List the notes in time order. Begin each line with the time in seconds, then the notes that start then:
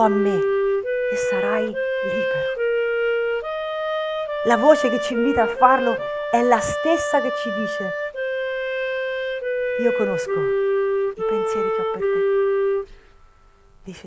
0.00 G4
0.83 B4
1.72 C5
2.56 A#4
3.42 D#5
4.27 D5
5.12 A#4
5.56 C5
5.98 D5
8.13 C5
9.41 B4
10.27 G4
11.16 A4
11.98 G4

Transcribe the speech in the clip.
a me e sarai libero. La voce che ci invita a farlo è la stessa che ci dice, io conosco i pensieri che ho per te, dice